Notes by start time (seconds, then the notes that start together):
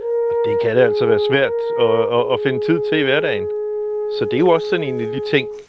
0.00 A#4
0.70 G#4
1.41 A#4
2.15 G#4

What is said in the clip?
Og det kan det altså være svært at, at, at finde tid til i hverdagen. Så det er jo også sådan en af de ting,